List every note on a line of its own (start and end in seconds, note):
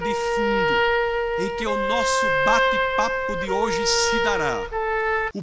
0.00 1.66 A#4
1.66 3.47 C5
3.47 4.68 A#4
4.71 5.31 A4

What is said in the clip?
de fundo em que o nosso bate-papo de hoje se dará. O